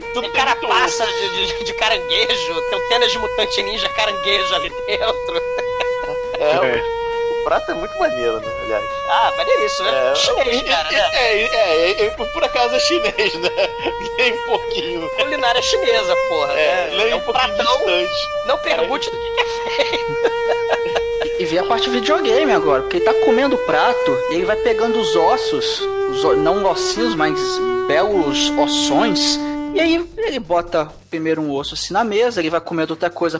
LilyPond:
\new Staff \with { instrumentName = "violin" } { \time 4/4 \tempo 4 = 64 ais'2 b'2 | cis''4 b'2 ais'4 | dis''4 cis''2 dis''4~ | dis''4 d''4 ais'2 |
c''2 d''2 | ais'2. g'4~ | g'8 a'8 b'4 a'4. g'8~ | g'8 fis'16 e'16 fis'4 d'2 | }